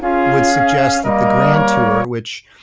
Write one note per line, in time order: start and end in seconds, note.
0.00 1.03 C#4
0.00 0.52 F4
0.00 1.03 G#4
0.00 1.03 F5
0.55 1.05 C#4
1.03 2.05 G3
1.03 2.05 A#3
1.03 2.05 A#4
1.03 1.54 D#5
1.54 2.05 C#5